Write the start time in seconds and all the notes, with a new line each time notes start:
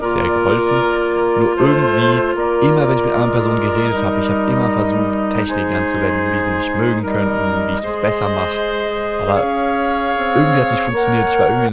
0.00 A#2 F4 A#4 D5
0.79 A#3
1.56 A3 C5
2.34 A#3 A#4 D5
3.13 G#3
3.89 G3 D#4 D#5
5.46 G#3 G#4 C5
7.02 G3 A#4 D#5
7.82 G#3 G#4 C5
9.34 C#4 C#5 F5
10.17 C4
10.92 A#3 A#4 F#5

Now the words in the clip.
sehr geholfen. Nur irgendwie, immer wenn ich mit anderen Personen geredet habe, ich habe immer versucht, Techniken anzuwenden, wie sie mich mögen könnten, wie ich das besser mache. Aber irgendwie hat es nicht funktioniert. Ich war irgendwie in